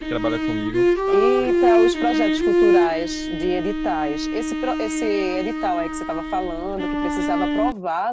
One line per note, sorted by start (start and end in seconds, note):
0.01 0.73 D#4
0.73 0.96 F4
0.96 1.44 G4
1.46 1.94 F4
1.94 2.40 D#4
2.40 2.88 F4
2.90 6.77 D#4
6.78 7.72 D4